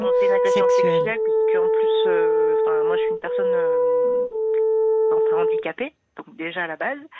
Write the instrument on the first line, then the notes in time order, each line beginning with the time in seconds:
horn
0.00 B4
1.08 A4
3.23 B4
4.31 A4